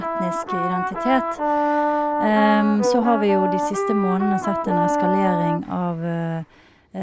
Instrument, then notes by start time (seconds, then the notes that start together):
trombone
0.00 E4
0.47 F#4
0.95 E4
1.38 D4
2.34 C#4
2.78 B3
3.03 C#4
3.27 D4
3.73 G4
4.19 F#4
4.42 E4
4.68 D4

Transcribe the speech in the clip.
etnisk identitet. Um, så har vi jo de siste månedene sett en eskalering av uh,